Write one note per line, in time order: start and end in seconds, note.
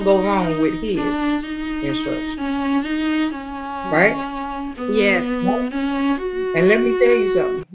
0.00 0.94 D#4
0.96 1.42 D4
1.42 2.37 D#4
2.37 2.83 C#4
2.83 3.31 D#4
3.31 4.74 C#4
4.77 5.71 B3
5.71 6.17 C#4
6.17 7.60 F#4